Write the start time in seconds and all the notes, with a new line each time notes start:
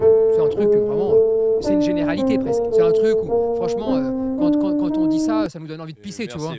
0.00 A3
0.56 G#3
1.07 A3
1.64 D4
2.17 C4
2.46 A#3
2.70 A3
3.28 A#3
3.86 C4
4.38 D4
4.89 D#4